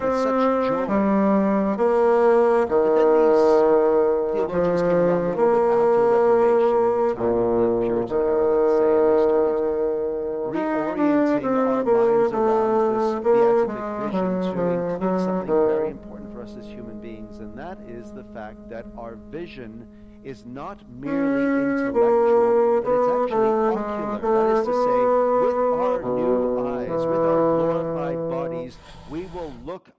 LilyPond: \new Staff \with { instrumentName = "bassoon" } { \time 4/4 \tempo 4 = 67 c'4 g4 ais4 dis4~ | dis4 f4 ais2 | ais,4 dis2~ dis8. dis'16~ | dis'16 d'8 c'8 ais8 a4 ais8 gis8 fis16~ |
fis16 f8 fis8 dis8 gis2~ gis16~ | gis2.~ gis8 cis'8~ | cis'8 ais4 b8 a8 gis8 a8 b8~ | b4 b,4 e2 | }